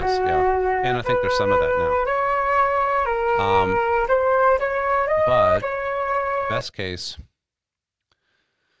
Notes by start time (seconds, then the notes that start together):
0.00 F#4
1.04 B4
2.06 C#5
3.05 A#4
4.08 C5
4.59 C#5
5.07 D#5
5.61 C#5